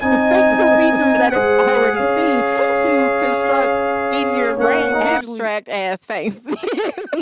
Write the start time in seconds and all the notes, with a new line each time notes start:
0.00 C4 D#4 D#5 G#5
1.30 G#3 G#4 C5 F#5
1.95 C#4 C#5 F5
4.56 A#3 C#4 F#5
4.92 D#4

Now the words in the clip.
facial features that it's already seen to construct in your brain. Abstract ass face.